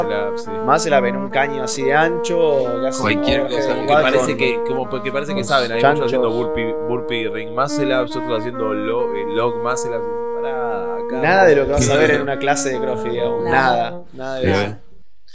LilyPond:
\new Staff \with { instrumentName = "bassoon" } { \time 4/4 \tempo 4 = 137 ais4 a4 g4 a4 | ais2 c'4 d'4 | dis'4 c'4 ais4 gis4 | g8 gis8 ais4 dis2~ |
dis4. d'4 dis'4 c'8~ | c'8 ais2.~ ais8~ | ais2. c'4 | cis'4 a4 ais4 f4 | }